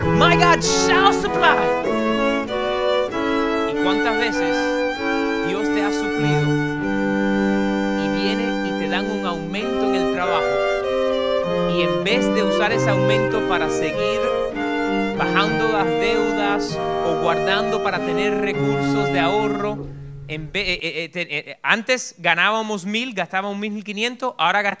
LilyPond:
<<
  \new Staff \with { instrumentName = "violin" } { \time 4/4 \tempo 4 = 97 b'4 a'4 b'4 cis''4 | d''4 e''4 fis''4 g''4~ | g''4 fis''2 g''4~ | g''2.~ g''8 dis''8~ |
dis''8 f''4 dis''8 d''8 dis''4 d''8~ | d''8 c''4 dis''2 f''8~ | f''8 g''4 f''4. dis''4~ | dis''2 f''2 | }
  \new Staff \with { instrumentName = "horn" } { \time 4/4 gis'4 fis'4 e'2 | b'4 a'2 b'4 | a'2. b'4~ | b'2.~ b'8 g'8~ |
g'8 d''4 c''2 b'8~ | b'8 g'2 c''4 ais'8~ | ais'2~ ais'8 gis'8 g'4~ | g'4 gis'2. | }
  \new Staff \with { instrumentName = "clarinet" } { \time 4/4 e'4 cis'4 b4 a8 cis'8 | fis'4 e'4 d'2 | e'4 d'2.~ | d'2.~ d'8 c'8~ |
c'8 g'2 gis'8 f'8 d'8 | dis'16 f'16 dis'2 gis'4 d'8~ | d'8 dis'4. d'4 ais4~ | ais4 c'4 cis'2 | }
  \new Staff \with { instrumentName = "double bass" } { \time 4/4 e4 fis4 gis4 a4 | b4 cis'4 d'4 b4 | cis'4 d'4 d4 g4~ | g2.~ g8 c'8~ |
c'8 b4 c'4 f4 g8~ | g8 c4 c'8 ais8 gis8 ais8 gis8 | g8 f8 dis8 ais4. dis4~ | dis4 gis4 cis2 | }
>>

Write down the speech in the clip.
My God shall supply ¿Y cuántas veces Dios te ha suplido y viene y te dan un aumento en el trabajo y en vez de usar ese aumento para seguir bajando las deudas o guardando para tener recursos de ahorro, en eh, eh, eh, antes ganábamos mil, gastábamos mil quinientos, ahora